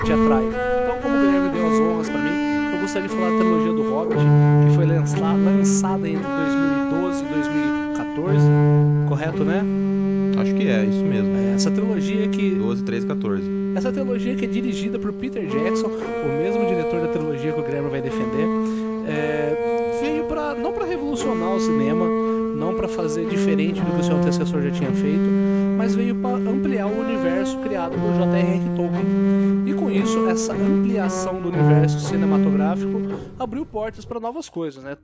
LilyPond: \new Staff \with { instrumentName = "double bass" } { \time 4/4 \tempo 4 = 58 a8 b8 cis'8 a8 d'4 a4 | d4 g4 cis'4 d'4 | d4 g2.~ | g2. a8 ais8~ |
ais4. a4 ais4.~ | ais8 a2 g8 f4 | g2 c'4 f4 | g4 a8 g8 fis8 d8 g4 | }